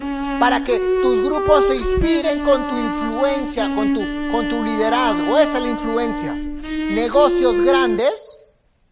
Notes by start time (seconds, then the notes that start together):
0.00 C#4
0.67 F#4
1.33 G4
1.80 F#4
2.01 E4
2.22 D4
3.56 C#4
3.99 D4
6.63 D#4
7.14 F4